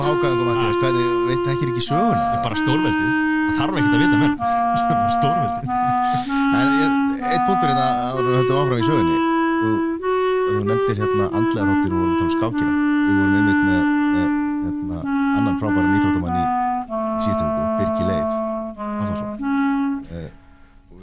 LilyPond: \new Staff \with { instrumentName = "clarinet" } { \time 4/4 \tempo 4 = 96 f'2. ais4 | dis'2 d'4 ais4~ | ais4 b4 cis'4. b8~ | b4 fis'4 e'2 |
fis'4 g'8 fis'8 e'8 d'8 e'4 | d'1 | cis'4 d'4 b4 a4~ | a2 gis4 cis'4 | }